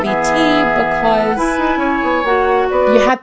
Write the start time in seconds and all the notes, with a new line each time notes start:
0.00 E3 B3 G#4 E5
1.15 A4 F#5
1.35 E4 B4 G#5
1.57 D#4
1.76 C#4 C#5
2.02 B3
2.23 A#3 F#4 F#5
2.69 B3 B4 D5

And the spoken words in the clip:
be tea because you had